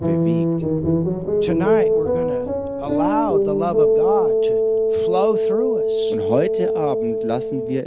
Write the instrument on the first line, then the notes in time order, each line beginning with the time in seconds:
tuba
0.00 E3
0.61 D#3
0.84 E3
1.04 F#3
1.26 G#3
1.47 E3
1.63 A3
2.05 B3
2.46 C#4
2.88 D4
3.28 G3
3.72 A3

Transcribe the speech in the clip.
bewegt. Tonight, we're going to allow the love of God to. Und heute Abend lassen wir